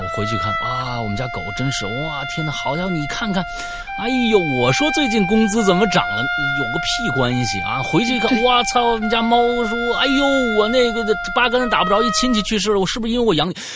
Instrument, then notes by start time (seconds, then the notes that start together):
oboe
0.00 E5
0.84 F5
3.86 G5
5.57 F5
7.29 G5
9.01 F5
11.59 D#5